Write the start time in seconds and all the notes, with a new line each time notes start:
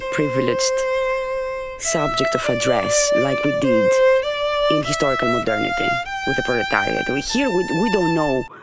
0.00 C5
1.84 E5
2.44 D5
3.63 C5
4.22 D5
4.84 E5
5.46 F5
6.05 G5
7.28 A5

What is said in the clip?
privileged subject of address like we did in historical modernity with the proletariat. Here, we, we don't know